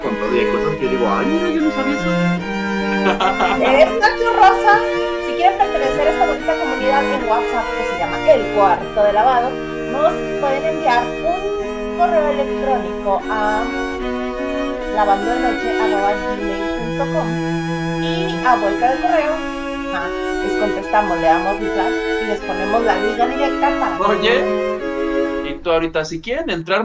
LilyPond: <<
  \new Staff \with { instrumentName = "violin" } { \time 4/4 \tempo 4 = 75 b'4 dis''4 f''4 g''4 | f''8 dis''8 d''2 dis''8 f''8 | fis''4 f''2 dis''4~ | dis''1~ |
dis''8 fis''4 dis''4 fis''4.~ | fis''8 gis''2.~ gis''8~ | gis''4 fis''4 gis''4 fis''4 | gis''8 fis''8 e''4 dis''4 cis''4 | }
  \new Staff \with { instrumentName = "violin" } { \time 4/4 gis'4 ais'4 c''4 ais'4 | c''4 ais'2 gis'4 | ais'8 b'8 gis'8 b'8 ais'8 gis'8 g'4~ | g'2~ g'8 gis'4.~ |
gis'8 fis'2 b'4.~ | b'1 | cis''4. b'4. a'4 | gis'4. cis''4 c''8 gis'4 | }
  \new Staff \with { instrumentName = "viola" } { \time 4/4 dis'2.~ dis'8 d'8 | c'4 f'2 dis'4~ | dis'2 d'4 ais4~ | ais2~ ais8 b4.~ |
b8 cis'4 b8 cis'8 dis'8 e'8 fis'8 | dis'8 e'2.~ e'8~ | e'4 fis'4 e'2 | dis'4 e'4 fis'4 e'4 | }
  \new Staff \with { instrumentName = "cello" } { \time 4/4 gis4 g4 gis8 f8 g4 | a4 ais2 b4 | ais8 gis8 ais4 ais,4 dis4~ | dis2~ dis8 gis4.~ |
gis8 ais4 b4. cis'8 dis'8 | b8 e'8 e2 e'8 dis'8 | cis'4 dis'4 e'2 | c'4 cis'4 gis4 cis'4 | }
>>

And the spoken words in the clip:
con todo y hay cosas que yo digo, ay, mira, yo ni sabía eso. Es Nacho Rosas. Si quieren pertenecer a esta bonita comunidad en WhatsApp que se llama El Cuarto de Lavado, nos pueden enviar un correo electrónico a lavando de noche arroba gmail.com y a vuelta de correo, les contestamos, le damos reply y les ponemos la liga directa para que Oye, y tú ahorita, si quieren entrar,